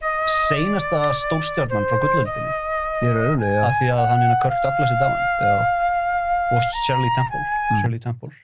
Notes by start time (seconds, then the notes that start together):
0.01 D#5
0.56 D5
1.69 C5
2.25 D#5
3.37 G#5
3.94 F#5
4.49 F5
6.72 A#5
7.30 G#5